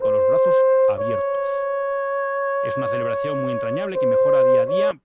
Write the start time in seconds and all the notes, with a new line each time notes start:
0.00 C5
0.96 C#5
3.93 C5
4.66 C#5